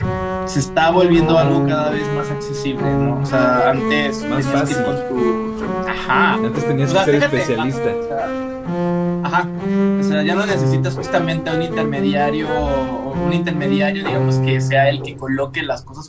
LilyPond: \new Staff \with { instrumentName = "double bass" } { \time 4/4 \tempo 4 = 128 fis2 f8 dis8 cis4 | gis2 cis4 cis'8 b8 | a4 d'8 cis'8 b4 a4 | fis4 g8 a8 ais8 c'8 d'8 dis'8~ |
dis'8 ais4 c'4 f4.~ | f8 g2 c4 c'8~ | c'8 b8 a8 g8 a8 b8 c'4 | f4 g4 c2 | }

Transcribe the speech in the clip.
se está volviendo algo cada vez más accesible, ¿no? O sea, antes más tenías fácil. que ir con tu... Ajá. Antes tenías que ser especialista. ajá. O sea, ya no necesitas justamente un intermediario, un intermediario, digamos, que sea el que coloque las cosas